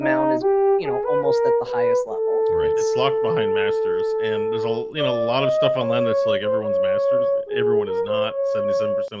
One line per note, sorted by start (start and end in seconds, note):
0.00 0.40 D#4
0.40 0.82 G4
0.84 1.04 G#4
1.04 1.23 B4
1.23 1.65 A#4
1.65 2.07 B4
2.07 4.97 A4
4.97 5.37 D5
5.37 5.79 D#5
5.79 6.41 C#5
6.41 6.61 C5
6.61 7.44 C#5
7.47 7.86 G#4
7.86 8.07 A#4
8.07 8.27 C5
8.27 9.08 C#5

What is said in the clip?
mount is you know almost at the highest level. right. It's locked behind masters, and there's a you know a lot of stuff online that's like everyone's masters. Everyone is not. Seventy seven percent